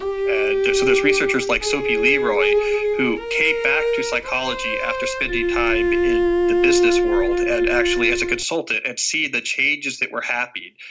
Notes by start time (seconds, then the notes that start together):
0.00 G4
1.59 G#4
3.16 A#4
4.22 C5
5.25 F4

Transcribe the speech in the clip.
And so there's researchers like Sophie Leroy who came back to psychology after spending time in the business world and actually as a consultant and see the changes that were happening